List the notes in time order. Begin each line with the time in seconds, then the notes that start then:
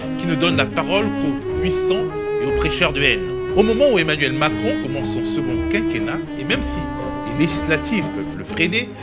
0.00 C4
0.71 C#4
1.41 F#4
2.09 G#4
2.76 F#4
4.19 D#4
4.86 E4
6.27 D4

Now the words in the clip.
qui ne donne la parole qu'aux puissants et aux prêcheurs de haine. Au moment où Emmanuel Macron commence son second quinquennat, et même si les législatives peuvent le freiner,